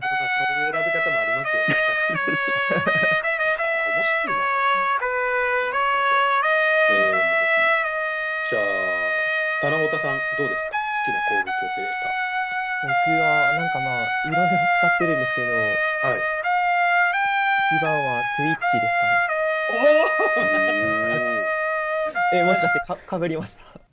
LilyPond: \new Staff \with { instrumentName = "trumpet" } { \time 4/4 \tempo 4 = 84 fis''4 e''4 dis''4 cis''4 | dis''8 e''16 dis''16 e''4 cis''4 b'4 | cis''4 dis''4 e''4 dis''4~ | dis''2. gis''4 |
fis''2 f''4 fis''4 | f''4 dis''2 f''4 | g''4 gis''4 f''4 dis''4~ | dis''2. f''4 | }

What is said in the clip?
まあ、そういう選び方もありますよね。確かに。はあ、面白いな。なるほど。そんな感じですね。じゃあ、棚本さん、どうですか？好きな攻撃オペレータ僕はなんかまあいろいろ使ってるんですけど、ー。はい。一番は Twitch ですかね。おおえもしかしてかかぶりました？